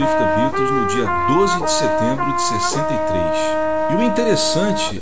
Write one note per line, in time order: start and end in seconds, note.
0.00 0.53 D#4
0.53 1.05 G4
1.05 1.60 F4
1.62 2.17 D#4
2.17 2.72 F4
2.73 4.92 D#4